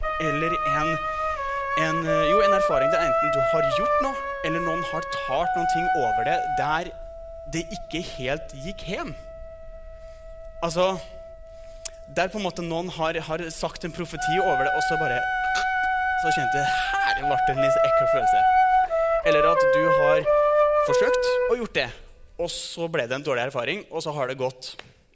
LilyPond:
\new Staff \with { instrumentName = "flute" } { \time 4/4 \tempo 4 = 89 dis''2 cis''4 d''4 | e''4. d''8 cis''2 | fis''2 e''2~ | e''1~ |
e''1~ | e''4 fis''2.~ | fis''4 g''8 fis''8 e''4 fis''4 | e''8 d''8 c''4 d''4 b'4 | }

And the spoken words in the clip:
eller en, en, jo, en erfaring der enten du har gjort noe, eller noen har talt noen ting over det der det ikke helt gikk hjem? Altså Der på en måte noen har, har sagt en profeti over det, og så bare Så kjente jeg her ble det en litt ekkel følelse. Eller at du har forsøkt å gjort det, og så ble det en dårlig erfaring, og så har det gått